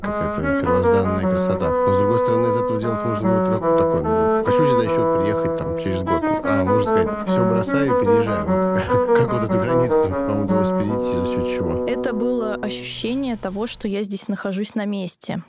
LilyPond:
\new Staff \with { instrumentName = "bassoon" } { \time 4/4 \tempo 4 = 149 gis4 cis'8 b8 ais8 gis8 fis4 | b2. gis4 | fis4 e4 a4 b4 | e2. e'8 dis'8 |
cis'8 b8 a8 gis8 fis4 cis'8 b8 | ais8 gis8 fis4 b8 ais8 gis8 fis8 | e8 dis8 cis4 fis4 b,4~ | b,1 | }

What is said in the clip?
какая-то первозданная красота. Но, с другой стороны, из этого делать можно вывод как, такой, ну, хочу сюда еще приехать там через год. А, можно сказать, все бросаю и переезжаю. Вот как вот эту границу вам удалось перейти, за счет чего? Это было ощущение того, что я здесь нахожусь на месте.